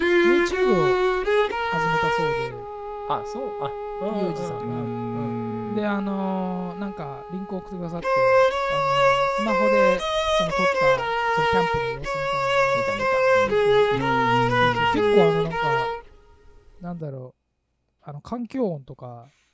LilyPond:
\new Staff \with { instrumentName = "violin" } { \time 4/4 \tempo 4 = 120 f'4 fis'4. gis'8 ais'4~ | ais'4 gis'2.~ | gis'1~ | gis'1 |
c''4 cis''2 c''4 | dis''4 cis''8 c''8 ais'2 | cis''2 c''4 gis'4 | ais'4 b'8 ais'8 gis'4 ais'4 | }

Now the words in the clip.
YouTube を 始めたそうで、あ、そう、あ、ユユージさんが。ん。で、あのーなんか、リンクを送ってくださって、あのースマホで、その撮った、そのキャンプの様子みたいなのを見た見たまとめてる。うーんそうそう、結構あの、なんか、なんだろう、あの、環境音とか、